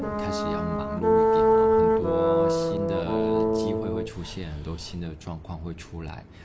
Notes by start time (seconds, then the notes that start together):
0.00 G#3
1.00 A3
2.00 E3
3.04 A2